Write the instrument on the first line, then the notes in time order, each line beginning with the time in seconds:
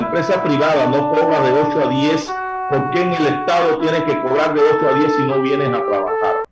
trombone
0.00 E4
0.73 D4
2.27 F#4
3.78 E4
4.56 A4
5.30 G4
6.07 A4